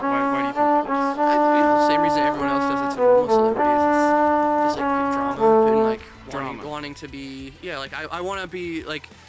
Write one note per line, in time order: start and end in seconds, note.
0.00 0.54 C#4
0.54 0.84 D4
0.87 1.16 C#4
1.16 2.36 D4
2.39 2.96 C#4
2.96 3.25 B3
3.25 3.55 A3
3.56 4.76 D4
4.78 5.37 C#4
5.37 5.97 A3